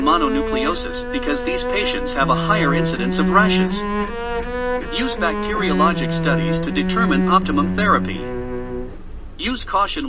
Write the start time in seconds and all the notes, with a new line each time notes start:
0.00 A3
0.73 B3
2.20 E3
2.97 F#3
3.70 G#3
4.07 A#3
4.43 B3
4.84 A#3
5.16 G#3
5.59 F#3
5.92 E3
6.69 F#3
7.41 F#2
8.14 B2